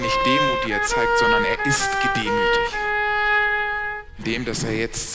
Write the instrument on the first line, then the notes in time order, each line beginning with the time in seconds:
oboe
0.00 C5
0.70 G#4
0.89 A#4
1.57 G#4
1.78 G4
2.25 A#4
2.71 G#4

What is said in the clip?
nicht Demut, die er zeigt, sondern er ist gedemütigt. Indem, dass er jetzt